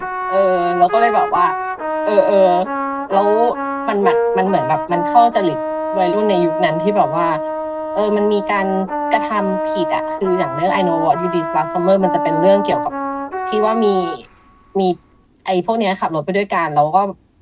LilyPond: \new Staff \with { instrumentName = "trombone" } { \time 4/4 \tempo 4 = 135 fis'2 gis'4 fis'4 | dis'2 cis'4 dis'4 | cis'4 ais4 dis'4 d'4 | dis'1~ |
dis'1 | d'4 dis'2 e'4 | d'4 e'2 d'4~ | d'4 cis'4 fis'2 | }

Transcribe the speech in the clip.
เออแล้วก็เลยแบบว่าเออเออแล้วมันแบบมันเหมือนแบบมันเข้าจริตวัยรุ่นในยุคนั้นที่แบบว่าเออ มันมีการ กระทำผิดอะคืออย่างเรื่อง I know what you did last summer มันจะเป็นเรื่องเกี่ยวกับ ที่ว่ามีมีไอ้พวกเนี้ยขับรถไปด้วยกันแล้วก็